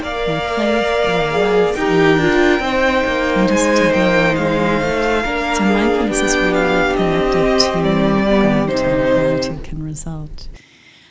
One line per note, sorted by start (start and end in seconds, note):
0.00 1.74 A#3
0.00 1.30 A#4
0.00 1.76 D5
0.00 1.74 F5
1.30 1.74 G#4
1.74 2.17 D#4
1.74 2.20 G4
1.74 2.62 A#4
1.74 3.48 G5
2.17 2.59 D4
2.17 2.61 F4
2.59 3.02 C4
2.59 5.22 D#4
2.59 5.22 C5
3.06 3.49 A#3
3.49 3.90 G#3
3.49 3.92 G#5
3.90 4.34 A#3
3.90 4.35 G5
4.35 4.81 G#3
4.35 6.09 F5
4.81 5.24 A3
5.22 6.07 A#3
5.22 7.40 D4
5.22 5.66 A#4
5.66 6.09 G#4
6.07 6.94 B3
6.07 9.57 G4
6.07 6.53 G5
6.53 6.95 F5
6.95 7.83 C4
6.95 7.82 D#5
7.40 8.27 C4
7.83 8.69 G3
7.83 8.67 D5
8.27 8.68 B3
8.67 9.56 C3
8.67 9.55 D#4
8.67 9.54 C5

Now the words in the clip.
my place where i was and and just to be more in the moment. So, mindfulness is really connected to gratitude. Gratitude can result.